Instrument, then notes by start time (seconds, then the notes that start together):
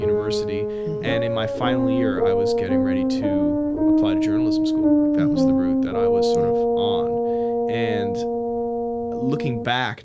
tuba
0.00 G#3
1.05 C#4
1.61 C4
2.16 A#3
2.68 C4
3.21 D4
3.76 D#4
4.82 D4
5.34 C4
5.92 A#3